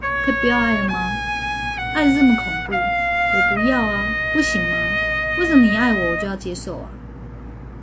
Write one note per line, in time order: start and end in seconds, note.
0.02 0.88 C#5
0.88 1.77 G#5
1.78 2.67 F#5
2.71 3.56 F5
3.56 6.24 D#5